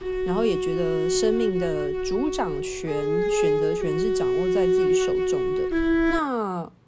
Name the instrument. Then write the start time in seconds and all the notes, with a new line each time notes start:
viola
0.01 F#4
2.87 G#4
3.81 F#4
5.71 E4